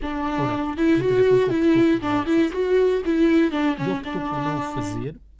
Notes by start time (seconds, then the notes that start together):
0.01 D4
0.77 E4
1.00 F#4
1.50 E4
2.01 D4
2.26 E4
2.51 F#4
3.05 E4
3.51 D4
3.77 C#4
4.04 D4